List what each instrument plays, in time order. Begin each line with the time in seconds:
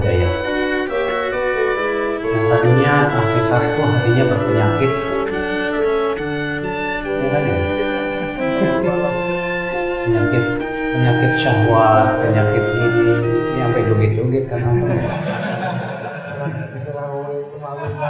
0.00 tuba B3, cello D4, horn B4, oboe F#5
0.22 tuba C#4, cello E4
0.44 tuba D4, cello F#4
0.86 tuba A#3, cello G4, horn C#5, oboe E5
1.11 cello F#4
1.31 tuba B3, horn B4, oboe D5
1.53 tuba A3
1.75 tuba G#3, cello E4
2.21 tuba A3, horn A4, oboe C#5
2.64 tuba B3, cello D4, oboe D5
2.87 horn G#4
3.07 tuba C#4, cello E4, horn A4, oboe E5
3.51 tuba D4, cello D4, oboe F#5
3.97 tuba B3, horn B4
4.39 tuba G3, oboe E5
4.62 tuba E3
4.83 tuba A3, cello C#4, horn A4
5.09 tuba G3
5.29 tuba F#3, cello D4, oboe F#5
5.71 tuba A3, oboe E5
5.83 cello C#4
6.16 tuba D3, cello D4, oboe F#5
6.61 tuba F#3, oboe A5
7.03 tuba G3, horn B4, oboe G5
8.36 tuba C4, cello E4, horn C5
8.82 tuba F3, cello F4, oboe A5
9.73 tuba F4
10.13 tuba D4, horn A#4, oboe F5
10.59 tuba D#4, cello D#4, oboe G5
11.01 tuba D#3
11.48 tuba D#4
11.67 tuba D4
11.91 tuba C4, horn C5
12.14 tuba A#3
12.34 tuba G#3, oboe F5
12.78 tuba A#3, cello D4, horn A#4
13.21 tuba D#3, cello G4, oboe D#5